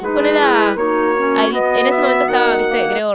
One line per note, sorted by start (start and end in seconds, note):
0.00 0.75 G#3
0.00 0.39 D#4
0.00 0.75 G#4
0.00 0.77 B4
0.39 0.76 E4
0.75 1.50 A#3
0.75 1.13 D#4
0.75 2.99 F#4
0.75 1.52 C#5
1.18 1.50 C#4
1.50 2.62 B3
1.50 2.26 B3
1.50 1.90 D#5
1.90 2.28 E5
2.27 2.99 D#3
2.27 2.99 F#5
2.66 2.99 A#3